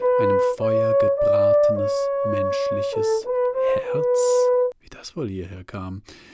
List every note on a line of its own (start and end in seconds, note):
0.00 0.57 B4
0.58 1.17 C#5
1.17 1.75 D5
1.75 2.93 C#5
2.93 3.22 A4
3.25 3.53 B4
3.53 3.83 C5
3.84 4.72 B4